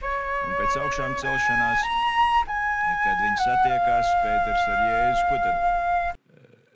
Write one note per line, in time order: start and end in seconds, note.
0.01 1.22 C#5
1.22 1.82 G#5
1.82 2.43 A#5
2.47 3.38 G#5
3.38 3.68 F#5
3.68 6.13 F5